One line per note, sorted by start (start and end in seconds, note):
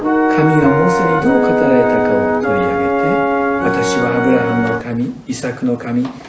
0.00 0.60 D#4
0.00 0.64 F#4
0.00 1.21 A#4
0.07 2.42 F#5
0.60 1.21 C#4
0.60 1.24 F4
1.21 2.42 B3
1.21 2.43 D#4
1.21 3.61 G#4
2.42 3.60 C#4
2.42 4.81 C#4
2.42 3.60 F5
3.60 4.79 F#3
3.60 4.81 A#4
3.60 4.80 F#5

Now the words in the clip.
神がモーセにどう語られたかを取り上げて私はアブラハムの神イサクの神